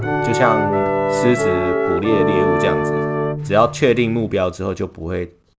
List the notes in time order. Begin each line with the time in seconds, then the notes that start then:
0.00 D3 D4 F#4 F#5
0.68 G3 B4 E5
1.35 A3 C#4 A4
1.70 G4
2.03 D3 A3 F#4 D5